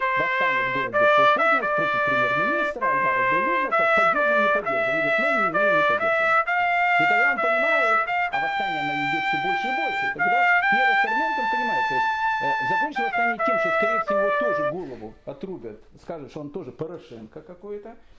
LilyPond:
\new Staff \with { instrumentName = "trumpet" } { \time 4/4 \tempo 4 = 130 c''2 d''4 e''8 d''8~ | d''2 c''2 | e''4 d''4 e''2 | d''4 e''4 f''2 |
e''4. f''8 g''2~ | g''2 f''4 g''4 | a''1 | g''8 f''8 e''4. d''4. | }